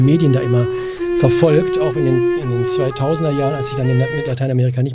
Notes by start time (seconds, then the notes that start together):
0.00 F#4
0.98 F4
1.46 F#4
1.93 F4
2.42 F#4
2.90 G#4
3.83 A#4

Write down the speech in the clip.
Medien da immer verfolgt, auch in den, in den 2000er Jahren, als ich dann in, mit Lateinamerika nicht